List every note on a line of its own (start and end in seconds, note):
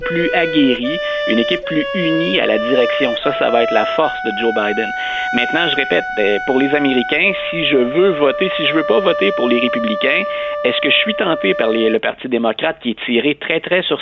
0.01 0.81 B4
0.81 1.61 D5
1.62 2.39 C#5
2.39 3.19 D5
3.21 4.00 E5
4.00 7.20 F#5
7.21 11.99 D5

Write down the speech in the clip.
plus aguerrie, une équipe plus unie à la direction. Ça, ça va être la force de Joe Biden. Maintenant, je répète, euh, pour les Américains, si je veux voter, si je veux pas voter pour les républicains, est-ce que je suis tenté par le Parti démocrate qui est tiré très, très sur